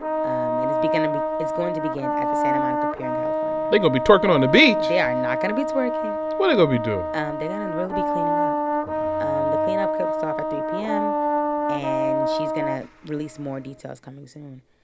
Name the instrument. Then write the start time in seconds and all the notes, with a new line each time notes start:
trombone
0.00 D#4
1.98 D4
2.96 D#4
7.90 D4
8.86 D#4
10.86 D4
11.81 D#4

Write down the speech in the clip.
Um, and it's to be, it's going to begin at the Santa Monica Pier in California. They're gonna be twerking on the beach. They are not going to be twerking. What are they gonna be doing? Um, they're gonna really be cleaning up. Wow. Um, the cleanup kicks off at 3 p.m. and she's gonna release more details coming soon.